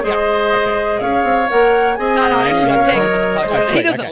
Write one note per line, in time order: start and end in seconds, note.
0.00 1.00 G#3
0.00 1.45 G#4
0.00 1.00 C5
0.00 1.00 D#5
1.00 1.23 C#4
1.00 1.98 C#5
1.00 1.49 F5
1.23 1.47 C4
1.49 1.98 A#3
1.49 1.96 A#4
1.49 1.95 F#5
1.95 2.45 C4
1.95 2.69 G#4
1.95 2.67 D#5
1.95 2.19 G#5
2.20 2.44 F#5
2.45 2.93 C#4
2.45 2.94 F5
2.67 2.83 A#4
2.67 3.40 C#5
2.84 2.94 B4
2.93 3.42 F#3
2.93 3.42 A#4
2.93 3.76 D#5
3.42 3.76 G#3
3.42 3.68 G#4
3.42 3.76 C5
3.68 3.76 F#4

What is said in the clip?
Yep. Okay. I don't know if we. No, no, actually, I tagged fine. him in the post, Oh, but he doesn't okay.